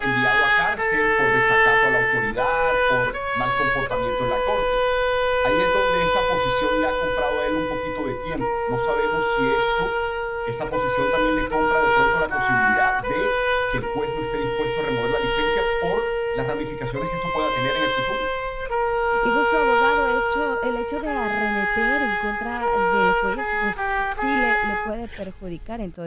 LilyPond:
\new Staff \with { instrumentName = "oboe" } { \time 4/4 \tempo 4 = 77 gis'4 a'2 b'4 | cis''4 b'2.~ | b'2~ b'8. ais'4~ ais'16~ | ais'4.~ ais'16 b'4 ais'4 fis'16~ |
fis'8. b'4 ais'2~ ais'16~ | ais'4.~ ais'16 c''2~ c''16 | ais'2. gis'4~ | gis'4 ais'4 gis'8 g'8 gis'4 | }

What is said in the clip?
enviado a cárcel por desacato a la autoridad, por mal comportamiento en la corte. Ahí es donde esa posición le ha comprado a él un poquito de tiempo. No sabemos si esto, esa posición también le compra de pronto la posibilidad de que el juez no esté dispuesto a remover la licencia por las ramificaciones que esto pueda tener en el futuro. Y justo abogado, hecho, el hecho de arremeter en contra del juez, pues sí le, le puede perjudicar en todo